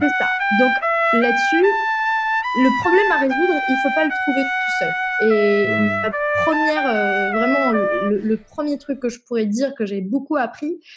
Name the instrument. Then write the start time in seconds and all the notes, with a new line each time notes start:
trumpet
0.00 F#5
0.39 G5
0.81 E5
1.21 G5
1.63 A5
2.43 B5
2.83 A5
3.29 G5
4.09 F#5
5.29 E5
6.12 D5
6.51 A5
6.75 G5
6.94 F#5
7.33 E5
7.72 D5